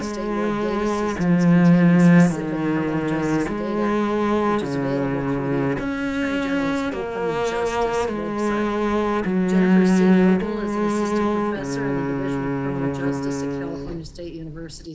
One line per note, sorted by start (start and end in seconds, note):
0.00 1.15 G#3
1.19 2.30 F3
2.30 3.45 D#3
3.48 4.61 G#3
4.61 5.76 C#3
5.78 6.92 C#4
6.92 8.08 A#3
8.08 9.24 G#3
9.25 10.40 F#3
10.41 11.55 G#3
11.55 13.86 C#3